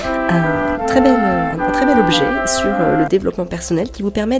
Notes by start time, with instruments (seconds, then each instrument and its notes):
0.00 bassoon C4, clarinet E4, oboe G4, flute E5
0.40 bassoon B3, clarinet D4
0.76 bassoon A3, clarinet C4, oboe A4, flute F5
1.55 bassoon B3, clarinet D4, oboe G4, flute G5
2.12 flute F5
2.32 clarinet C4, bassoon C4, flute E5
2.71 clarinet D4, flute F5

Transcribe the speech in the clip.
un très bel, un, très bel objet sur euh, le développement personnel qui vous permet